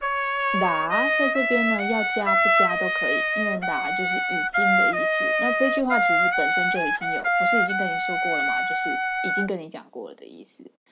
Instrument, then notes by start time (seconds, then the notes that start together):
trumpet
0.01 C#5
0.89 D#5
1.35 E5
1.79 F#5
2.25 E5
2.68 D#5
3.61 F#5
4.53 F5
4.93 D#5
5.89 F5
6.31 F#5
6.75 G#5
7.00 F#5
7.24 F5
7.68 F#5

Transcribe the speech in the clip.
打在这边呢，要加不加都可以，因为打就是已经的意思。那这句话其实本身就已经有，不是已经跟你说过了吗？就是已经跟你讲过了的意思，